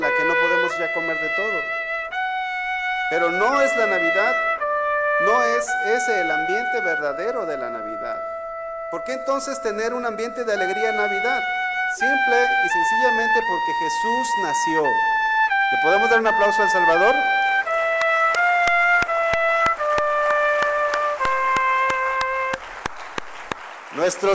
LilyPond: \new Staff \with { instrumentName = "trumpet" } { \time 4/4 \tempo 4 = 85 b'4 e''2 fis''4~ | fis''4 e''4. d''4. | fis''2 e''2~ | e''2. fis''4~ |
fis''4 g''4 a''4 ais''4~ | ais''4 a''4 g''4 a''4 | g''4 e''4 f''4 e''4 | d''2 c''2 | }